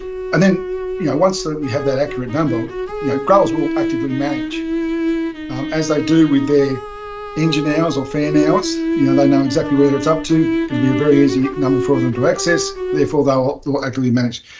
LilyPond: \new Staff \with { instrumentName = "viola" } { \time 4/4 \tempo 4 = 146 fis'1 | gis'4 fis'8 dis'8 e'8 fis'8 gis'4 | e'2 dis'4 e'4~ | e'4 dis'2. |
gis'1 | fis'4 e'2 d'4~ | d'4 e'4 d'4 e'8 fis'16 g'16 | fis'4 e'8 fis'8 g'4 fis'4 | }